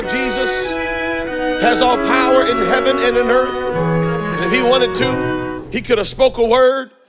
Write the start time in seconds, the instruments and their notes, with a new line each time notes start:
0.00 double bass D#4, cello F#4, clarinet B4, oboe F#5
0.63 double bass E4, cello E4, oboe G#5
1.26 double bass B3, cello D#4, oboe F#5
1.58 clarinet A4
1.86 double bass C#4, cello E4, clarinet G#4, oboe E5
2.47 double bass A#3, cello C#4, clarinet F#4
3.10 cello B3, double bass B3, oboe D#5
3.73 double bass E3, clarinet G#4, oboe C#5
4.04 cello A#3
4.19 cello G#3
4.34 double bass F#3, cello A#3, clarinet F#4
4.97 double bass B2, cello D#4, oboe B4